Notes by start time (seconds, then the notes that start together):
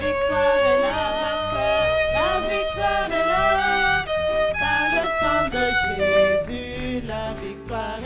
0.00 C#5
0.93 D#5
3.09 E5
3.57 F#5
4.06 D#5
4.54 G#5
5.02 E5
5.51 F#5
5.99 D5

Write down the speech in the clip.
victoire est là, ma soeur. La victoire est là. Par le sang de Jésus, la victoire